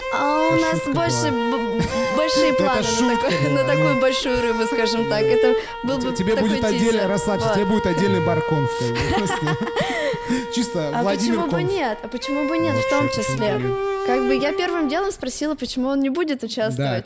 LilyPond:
\new Staff \with { instrumentName = "violin" } { \time 4/4 \tempo 4 = 128 c''2 ais'2 | c''2 ais'4 c''4~ | c''4 ais'2 a'4 | ais'1~ |
ais'1~ | ais'1~ | ais'2 c''2~ | c''8 ais'16 gis'16 g'2. | }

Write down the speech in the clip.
а у Это нас больше б- большие планы на, шутка такой- была, на такую ну. большую рыбу, скажем так. Это был бы Тебе будет отдельно, расслабься, Вот. тебе будет отдельный бы, просто. Чисто А Владимир почему бы нет? А почему бы нет в том числе? Как бы я первым делом спросила, почему он не будет Да, участвовать.